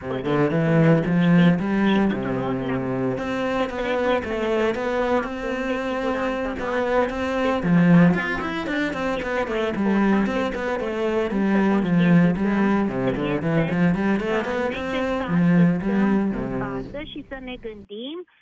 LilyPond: \new Staff \with { instrumentName = "cello" } { \time 4/4 \tempo 4 = 114 c8 d8 e4 f4 g4 | c2 c'4 b4 | a4 b4 c'2~ | c'8 b4 c'4 f4 f'8 |
e'8 d'8 c'8 b8 a8 g4 c'8 | b8 a4 g4 f4 g8~ | g8 c8 d8 e8 f8 g8 a8 b8 | c'4 f4 g4 c4 | }